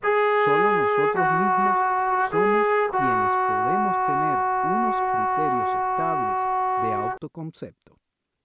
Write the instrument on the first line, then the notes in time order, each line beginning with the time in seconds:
trombone
0.03 G#4
1.15 F#4
2.31 G#4
2.92 F#4